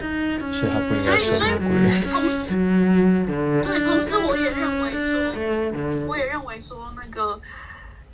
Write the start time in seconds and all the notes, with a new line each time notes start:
0.00 D#4
0.40 C#4
1.20 A3
1.43 G#3
1.60 F#3
2.04 C#4
2.49 F#3
3.27 D3
3.65 D4
4.10 E4
4.32 D4
4.51 C#4
4.92 D4
5.34 A3
5.73 D3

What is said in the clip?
所以它不应该收那么贵。同时，对，同时我也认为说，我也认为说，那个